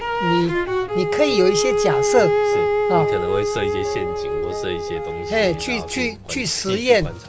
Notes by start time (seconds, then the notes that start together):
0.00 A#4
0.48 F4
0.66 F#4
0.88 G#4